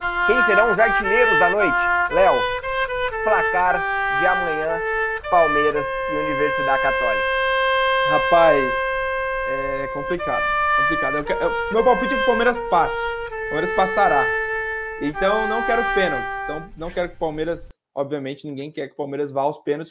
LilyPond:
\new Staff \with { instrumentName = "oboe" } { \time 4/4 \tempo 4 = 115 f'4. g'8 a'4 f'4 | b'4 c''8 b'8 a'4 g'4~ | g'4 a'4 d''4 c''4~ | c''1~ |
c''2.~ c''8 d''8~ | d''4. ais'4 c''4. | ais'4. a'2~ a'8~ | a'4 g'2. | }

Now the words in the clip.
Quem serão os artilheiros da noite? Léo, placar de amanhã, Palmeiras e Universidade Católica. Rapaz, é complicado. Complicado. Eu, eu, meu palpite é que o Palmeiras passe. O Palmeiras passará. Então, não quero pênaltis. Então, não quero que o Palmeiras obviamente ninguém quer que o Palmeiras vá aos pênaltis,